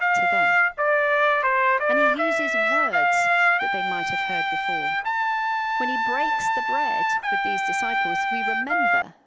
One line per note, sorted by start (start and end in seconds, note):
0.00 0.72 F5
0.77 1.43 D5
1.43 1.79 C5
1.79 2.15 D5
2.18 2.90 E5
2.92 3.59 F5
3.59 5.03 G5
5.04 7.21 A5
7.22 8.66 G5
8.68 9.02 F5